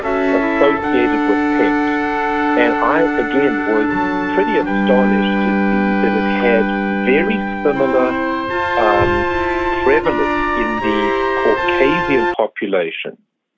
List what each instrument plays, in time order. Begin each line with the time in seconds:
0.00 double bass C#4, clarinet F#4, oboe A4, trumpet E5
0.38 clarinet E4
0.81 clarinet D4, double bass D4, trumpet F#5
3.88 double bass F#3, trumpet A5
4.65 double bass G3, oboe B4, trumpet G5
7.72 double bass C4, clarinet E4, oboe C5
8.48 clarinet F4, double bass F4, trumpet A5
9.26 double bass E4
10.01 double bass D4, oboe D5, trumpet A#5
10.79 double bass E4, clarinet G4, oboe C5
11.57 double bass F4, clarinet F4, trumpet A5